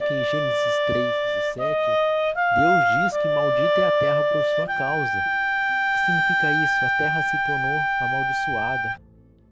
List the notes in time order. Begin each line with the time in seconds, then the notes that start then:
0.00 D5
1.57 D#5
2.34 F5
3.11 D5
4.67 G5